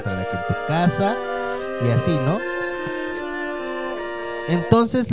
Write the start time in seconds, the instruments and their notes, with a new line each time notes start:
0.00 cello A#3, clarinet A#4 D5 F5
0.40 clarinet G#4
0.80 cello B3, clarinet G4 G5
1.22 clarinet F5
1.56 cello C4, clarinet C5 D#5
2.36 cello F4, clarinet F4 A5
2.76 cello D#4
3.16 cello D4, clarinet D5
3.57 cello C4
3.96 cello A#3, clarinet A#5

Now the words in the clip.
a traer aquí en tu casa y así, ¿no? Entonces